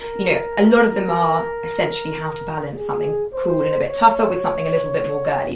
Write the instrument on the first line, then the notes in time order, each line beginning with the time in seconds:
horn
0.00 A#4
2.75 G#4
3.32 C5
3.87 C#5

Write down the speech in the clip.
you know, a lot of them are essentially how to balance something cool and a bit tougher with something a little bit more girly.